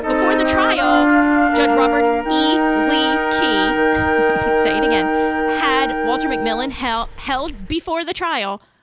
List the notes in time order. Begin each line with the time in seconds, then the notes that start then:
0.00 C4 D#4 A4 D#5
0.43 G4
0.75 D4 F4 F5
1.52 A#3 A#4
2.24 D#4 G5
3.75 D#3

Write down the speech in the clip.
Before the trial, Judge Robert E. Lee Key, going to say it again, had Walter McMillian held, held before the trial